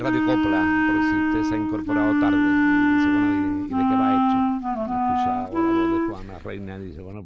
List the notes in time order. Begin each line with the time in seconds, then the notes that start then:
0.00 D#4
1.85 D4
3.68 C4
4.59 B3
4.74 A3
4.86 B3
5.51 E4